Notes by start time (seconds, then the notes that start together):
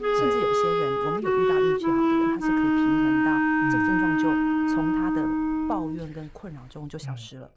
0.00 G#4
1.22 F#4
1.79 E4
2.38 D#4